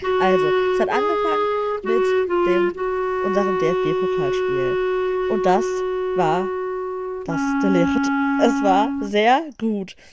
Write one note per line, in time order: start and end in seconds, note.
0.02 0.88 F#4
0.88 1.79 G#4
1.83 2.26 F#4
2.26 2.72 F4
2.74 7.27 F#4
7.27 9.09 C#4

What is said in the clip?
Also, es hat angefangen mit dem unserem DFB-Pokalspiel. Und das war das Delicht. Es war sehr gut.